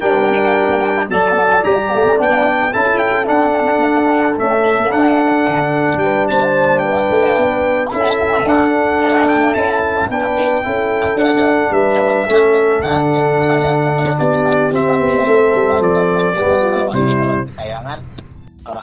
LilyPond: <<
  \new Staff \with { instrumentName = "trumpet" } { \time 4/4 \tempo 4 = 110 g''2 a''4 ais''4 | g''4 a''8 g''8 fis''2 | e''4 fis''2 g''8 a''8~ | a''8 g''2 e''4 fis''8~ |
fis''4 g''8 a''4 g''4.~ | g''8 fis''4 e''2 fis''8~ | fis''2 d''4 e''4~ | e''4 d''2 c''4 | }
  \new Staff \with { instrumentName = "horn" } { \time 4/4 ais'2 d''2~ | d''4 a'2.~ | a'2. b'8 c''8~ | c''8 b'2 a'4.~ |
a'2~ a'8 b'4 a'8~ | a'4. b'4 a'4.~ | a'2 g'2 | a'2 g'8 f'8 e'4 | }
  \new Staff \with { instrumentName = "trombone" } { \time 4/4 d'2 a'4 g'4 | d'4 e'4 d'2 | a4 d'2.~ | d'2~ d'8 e'4 d'8~ |
d'4. e'4 d'4 e'8~ | e'8 d'2 cis'4 d'8~ | d'2. c'4~ | c'2 b4 g4 | }
  \new Staff \with { instrumentName = "tuba" } { \time 4/4 g2 fis4 g8 a8 | b4 cis'4 d'2 | cis'4 d'4 d4 g4~ | g4 a8 b4 cis'4 d'8~ |
d'4. cis'4 b4 cis'8~ | cis'8 d'4 g4 a4 d8~ | d2 b4 c'8 b8 | a8 g8 f4 g4 c4 | }
>>